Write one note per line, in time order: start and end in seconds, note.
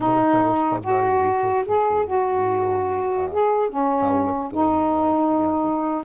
0.00 0.79 D#4
0.83 1.65 F#4
1.65 2.06 G#4
2.06 3.29 F#4
3.30 3.69 G#4
3.69 4.51 C#4
4.51 6.03 D#4